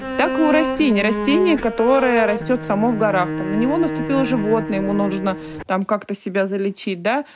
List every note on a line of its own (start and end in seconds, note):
0.00 0.78 C4
0.78 1.58 G#3
1.60 2.40 A#3
2.40 5.60 D#3